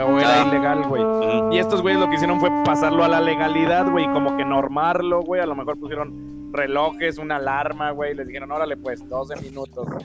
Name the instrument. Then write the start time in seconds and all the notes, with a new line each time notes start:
saxophone
0.00 C#4
0.90 A3
1.85 D4
3.73 C#4
4.66 D4